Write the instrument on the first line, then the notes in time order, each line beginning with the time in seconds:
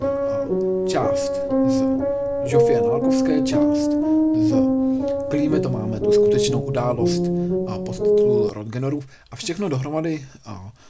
tuba
0.00 C#4
0.48 F#3
1.01 C#4
1.48 C4
1.99 C#4
2.51 A#3
3.00 C4
3.51 D4
4.01 D#4
4.50 C4
4.99 C#4
5.50 F#3
6.01 G#3
6.47 C#3
6.99 F3
7.48 F#3
7.99 G#3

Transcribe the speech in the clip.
a, část z Žofie Nálkovské, část z Klímy, to máme tu skutečnou událost a podtitul Rodgenorův a všechno dohromady a,